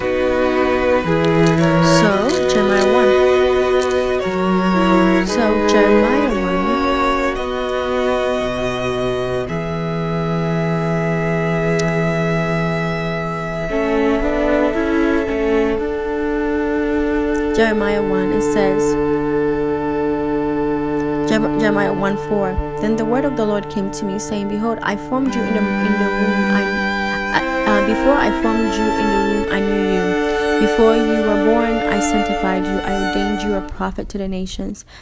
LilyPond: <<
  \new Staff \with { instrumentName = "violin" } { \time 4/4 \tempo 4 = 57 b'4. cis''8 dis''2 | cis''4 b'4 cis''4 dis''4~ | dis''4 e''2.~ | e''2. fis''4~ |
fis''1~ | fis''1 | g''2. a''4 | fis''2 f''4 fis''4 | }
  \new Staff \with { instrumentName = "violin" } { \time 4/4 fis'4 gis'8 ais'8 b'2 | ais'4 gis'4 fis'2~ | fis'4 gis'2.~ | gis'4 a'2.~ |
a'1~ | a'1 | b'2 c''8 ais'8 a'4~ | a'1 | }
  \new Staff \with { instrumentName = "viola" } { \time 4/4 dis'4 e'4 fis'2~ | fis'8 e'8 dis'4 cis'4 b4~ | b1~ | b4 cis'8 d'8 e'8 cis'8 d'4~ |
d'1~ | d'1~ | d'2 e'2 | d'1 | }
  \new Staff \with { instrumentName = "cello" } { \time 4/4 b4 e4 b2 | fis4 gis4 ais4 b4 | b,4 e2.~ | e4 a8 b8 cis'8 a8 d'4~ |
d'4 d2.~ | d1 | g2 c'4 cis'4 | d'1 | }
>>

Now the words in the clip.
So, Jeremiah 1. So, Jeremiah 1. Jeremiah 1, it says, Jeremiah 1 4. Then the word of the Lord came to me, saying, Behold, I formed you in the in the womb. I uh, before I formed you in the womb, I knew you. Before you were born, I sanctified you. I ordained you a prophet to the nations.